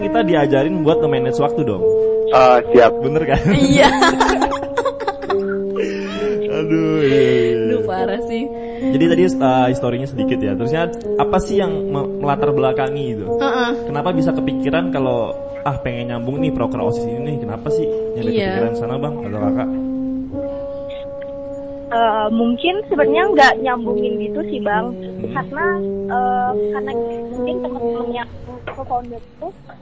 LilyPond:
\new Staff \with { instrumentName = "tuba" } { \time 4/4 \tempo 4 = 68 dis'4 ais4 a4 ais4 | c'4 cis'4 g4 gis4 | a4 ais4 c'4 cis'8 c'8 | ais8 gis8 g4 a4 ais4 |
c'4 cis'4. c'8 ais4 | a4 ais4 c'4 cis'4~ | cis'2 a4 gis4 | fis4 g4 gis8 ais8 b8 ais8 | }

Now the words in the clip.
kita diajarin buat nge-manage waktu dong. Eh, siap. Bener kan? Iya. Aduh, iya, iya. Duh parah sih. Jadi tadi uh, historinya sedikit ya. Terusnya apa sih yang me- melatar belakangi itu? Heeh. Kenapa bisa kepikiran kalau ah pengen nyambung nih proker osis ini nih? Kenapa sih nyampe Iya. kepikiran sana bang atau kakak? Eh, mungkin sebenarnya nggak nyambungin gitu sih bang, Hmm. karena eh, karena mungkin teman-teman yang co-founder itu